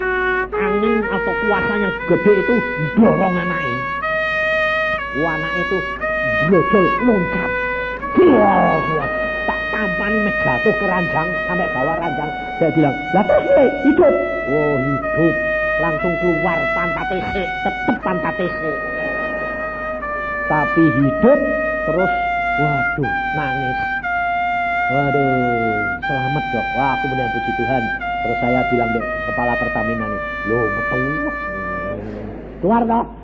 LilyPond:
\new Staff \with { instrumentName = "trumpet" } { \time 4/4 \tempo 4 = 60 fis'8 gis'8 ais'4 b'4 cis''4 | dis''4 cis''4 dis''8 cis''8 b'4 | cis''4 dis''2. | fis''2 e''4 dis''4 |
e''4 fis''4 dis''2 | d''4 dis''4 f''4 g''4 | f''2 g''2 | f''4 dis''4 d''2 | }